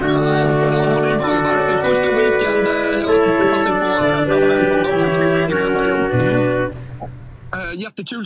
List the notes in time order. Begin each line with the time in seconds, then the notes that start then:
0.00 D3 A3 F#4 D5
1.19 D4 F#4 A4
1.52 C#4
1.82 B3 B4
2.13 A3
2.44 G#3 E4
3.04 A3 A4 C#5
3.37 G3
3.65 F#3 D4 D5
4.00 D3
4.26 G3 G4 B4
4.59 F#3
4.87 E3 E4 C#5
5.48 F#3 C#4 F#4 A#4
6.09 B2 D4 B4